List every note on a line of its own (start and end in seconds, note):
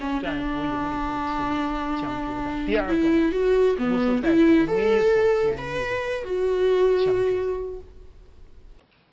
0.00 0.22 C#4
0.24 2.88 D4
2.88 3.32 E4
3.32 3.76 F#4
3.78 4.22 B3
4.23 4.67 E4
4.67 5.56 A4
5.57 6.24 B4
6.24 7.79 F#4